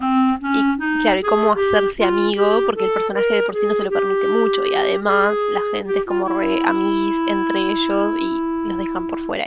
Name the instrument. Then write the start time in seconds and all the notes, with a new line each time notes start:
clarinet
0.00 C4
0.40 C#4
0.77 D#4
1.20 G#4
1.54 G4
1.97 F4
2.33 G4
2.74 A4
3.12 A#4
3.51 G#4
3.88 G4
5.04 G#4
5.85 G4
6.06 F4
6.23 E4